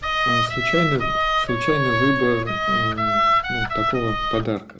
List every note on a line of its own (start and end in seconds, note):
0.02 0.49 D#5
0.49 0.98 E5
0.99 1.47 D#5
1.47 2.45 C#5
2.45 2.95 D#5
2.96 3.43 E5
3.43 3.67 F#5
3.69 3.93 E5
3.93 4.43 D#5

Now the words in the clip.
случайный, случайный выбор э, ну, такого подарка.